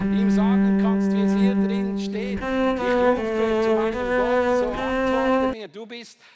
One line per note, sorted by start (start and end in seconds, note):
0.00 2.36 G3
2.41 2.77 C4
2.77 3.17 B3
3.17 3.93 A3
3.93 4.72 B3
4.77 5.53 C4